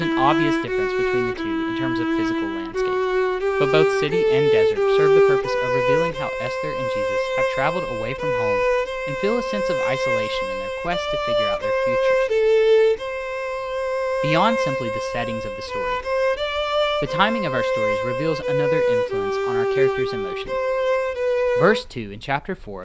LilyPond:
\new Staff \with { instrumentName = "violin" } { \time 4/4 \tempo 4 = 88 e'4 fis'4 e'2 | fis'4 g'4 a'4 g'4 | b'4 c''2. | b'4 c''2. |
d''4 c''4 a'4 c''4~ | c''2. b'8 c''8 | d''4 c''2 b'4 | g'2 c''4 b'4 | }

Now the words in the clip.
an obvious difference between the two in terms of physical landscape, but both city and desert serve the purpose of revealing how Esther and Jesus have traveled away from home and feel a sense of isolation in their quest to figure out their futures. Beyond simply the settings of the story, the timing of our stories reveals another influence on our characters' emotions. Verse 2 in chapter 4